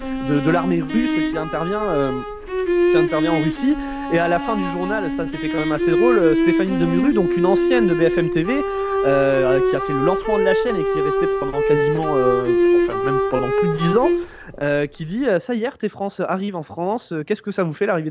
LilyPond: \new Staff \with { instrumentName = "viola" } { \time 4/4 \tempo 4 = 135 c'2 dis'4 gis'4~ | gis'4. fis'8 f'4 dis'4 | cis'1 | dis'4 f'4 e'4 c'4 |
f'2. g'4~ | g'4 fis'4 g'4 a'4 | g'2 a'4 g'4 | f'4 g'4 gis'4 g'8 f'8 | }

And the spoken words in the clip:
de l'armée russe qui intervient qui intervient en Russie. Et à la fin du journal, ça c'était quand même assez drôle, euh, Stéphanie Demuru, donc une ancienne de BFM TV, euh, qui a fait le lancement de la chaîne et qui est restée pendant quasiment, euh, enfin même pendant plus de 10 ans, qui dit Ça y est, France arrive en France, qu'est-ce que ça vous fait l'arrivée